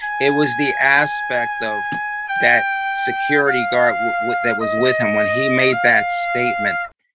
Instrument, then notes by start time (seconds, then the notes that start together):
trumpet
0.00 G#5
2.28 G5
3.46 F5
4.60 D#5
5.72 F5